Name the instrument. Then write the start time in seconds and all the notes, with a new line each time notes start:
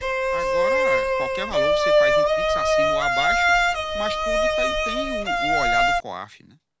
violin
0.01 C5
1.52 D5
2.26 D#5
3.01 F5
3.74 D#5
5.26 F5